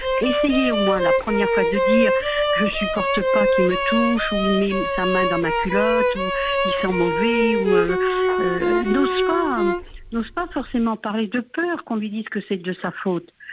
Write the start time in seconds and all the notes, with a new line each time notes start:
0.00 C5
0.22 D5
0.49 D#5
0.73 D5
0.97 C5
1.27 A#4
1.73 C5
2.22 D5
2.72 D#5
2.96 C#5
3.20 C5
3.69 C#5
4.16 D#5
4.70 C#5
5.42 A#4
5.68 B4
6.15 C#5
6.90 A#4
7.64 G#4
7.88 F#4
8.60 F4
8.84 F#4
9.55 F4